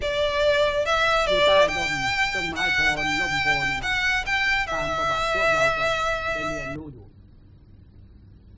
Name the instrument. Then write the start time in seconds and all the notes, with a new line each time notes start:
violin
0.01 D5
0.85 E5
1.26 D5
1.68 G5
2.55 F#5
2.96 G5
3.82 F#5
4.25 G5
4.67 E5